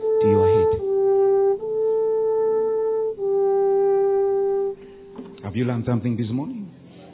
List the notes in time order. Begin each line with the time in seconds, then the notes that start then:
0.00 A4
0.78 G4
1.59 A4
3.17 G4